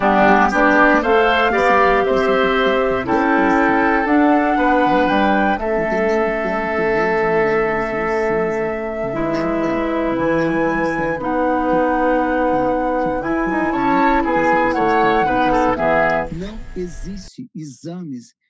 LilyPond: <<
  \new Staff \with { instrumentName = "flute" } { \time 4/4 \tempo 4 = 118 g'4 d''4 f''2 | e''2 g''2 | fis''2 g''4 e''4~ | e''1~ |
e''1 | gis''2 fis''2~ | fis''2 gis''4 a''4 | gis''4 fis''2 e''4 | }
  \new Staff \with { instrumentName = "oboe" } { \time 4/4 d'4 g'4 c''4 d''4 | c''2 a'2~ | a'4 b'2 a'4~ | a'1~ |
a'2 b'2~ | b'1~ | b'2. cis''4 | gis'4 cis''4 b'8 a'8 gis'4 | }
  \new Staff \with { instrumentName = "clarinet" } { \time 4/4 b4 d'4 a'4 g'4~ | g'2 e'2 | d'2. cis'4~ | cis'1~ |
cis'2 e'2~ | e'2 dis'2~ | dis'2 e'2~ | e'2 dis'4 b4 | }
  \new Staff \with { instrumentName = "bassoon" } { \time 4/4 g4 b4 a4 b4 | c'2 cis'2 | d'4 b4 g4 a4~ | a1~ |
a2 gis2 | e2 b2~ | b2 e'8 dis'8 cis'4 | b4 a4 b4 e4 | }
>>